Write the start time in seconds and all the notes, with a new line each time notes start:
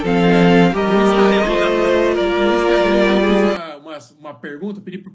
0.00 F3 C4 A4 F5
0.72 G3 G4 A#4 D#5
1.45 A3 F4 C5
2.14 A#3 A#4 D5
2.84 G3
3.21 G#4